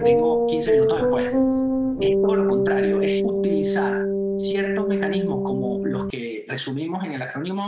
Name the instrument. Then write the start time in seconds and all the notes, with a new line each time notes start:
tuba
0.00 A#3
0.65 A3
0.99 B3
1.31 C4
1.98 G3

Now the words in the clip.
tengo 15 minutos después. Es todo lo contrario, es utilizar ciertos mecanismos como los que resumimos en el acrónimo